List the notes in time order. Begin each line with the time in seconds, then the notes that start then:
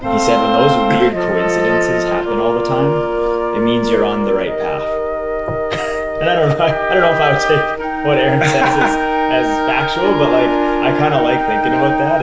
0.00 A3 C4 C5 F5
1.11 F3 F4 A4 D#5
2.24 A#3 A#4 D5
4.43 D#3 G4 D#5
6.68 G4
7.78 D#4 A#4 G5
8.89 D#4
10.00 D4 F4 G#5
11.12 D#4 G5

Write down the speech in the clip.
He said, when those weird coincidences happen all the time, it means you're on the right path. and I don't know. I don't know if I would take what Aaron says as, as factual, but like I kind of like thinking about that.